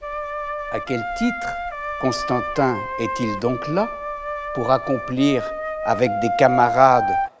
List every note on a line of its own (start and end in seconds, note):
0.01 0.86 D5
0.86 1.71 F5
1.71 2.54 D5
2.54 3.40 C5
3.42 5.13 D5
5.15 6.01 D#5
6.04 6.84 F5
6.84 7.27 G5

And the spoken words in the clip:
À quel titre Constantin est-il donc là pour accomplir avec des camarades